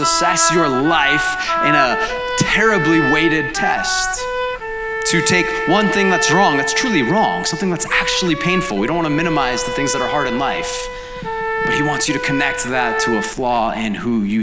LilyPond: \new Staff \with { instrumentName = "oboe" } { \time 4/4 \tempo 4 = 144 e'2 fis'4. e'8~ | e'8 a'8 b'4 a'2~ | a'8 g'8 fis'4 b'4 a'4~ | a'1~ |
a'2. b'4 | cis''4 b'2.~ | b'2. a'4~ | a'4 b'4. a'4. | }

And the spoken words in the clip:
assess your life in a terribly weighted test. To take one thing that's wrong, that's truly wrong, something that's actually painful. We don't want to minimize the things that are hard in life, but he wants you to connect that to a flaw in who you